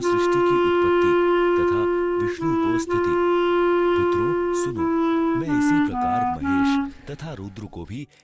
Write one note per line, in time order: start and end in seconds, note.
0.00 2.36 F4
2.37 2.84 E4
2.86 4.74 F4
4.74 5.44 E4
5.44 5.89 D4
5.89 6.36 B3
6.40 6.87 C#4